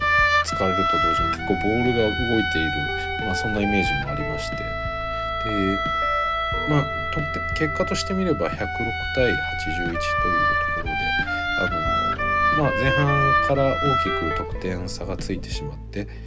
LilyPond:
\new Staff \with { instrumentName = "oboe" } { \time 4/4 \tempo 4 = 133 d''4 e''2 fis''4~ | fis''1 | g''4 e''2.~ | e''1~ |
e''2. fis''4~ | fis''2 d''2 | g''4 f''4 e''4 d''4 | c''4 d''4 e''2 | }